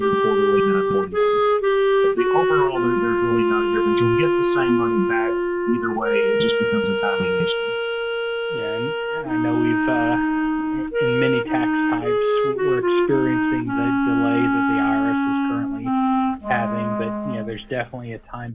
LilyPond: \new Staff \with { instrumentName = "clarinet" } { \time 4/4 \tempo 4 = 110 g'2 gis'4 g'4 | fis'4 f'2.~ | f'2. ais'4~ | ais'1~ |
ais'4 dis'2. | ais'4 dis'4 gis'4 fis'8 f'8 | dis'4 cis'2.~ | cis'4 c'4 gis2 | }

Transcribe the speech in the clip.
your quarterly 941. The overall, there, there's really not a difference. You'll get the same money back either way. It just becomes a timing issue. Yeah, and I know we've uh, in many tax types we're experiencing the delay that the IRS is currently having, but you know there's definitely a time